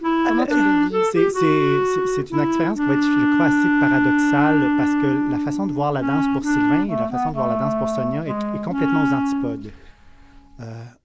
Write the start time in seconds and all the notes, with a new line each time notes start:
0.00 E4
0.46 D4
0.90 A4
1.13 G4
1.32 F#4
2.30 E4
2.74 D4
5.96 C#4
6.41 D4
6.86 A3
7.09 B3
7.32 A3
8.23 G#3
8.69 C#4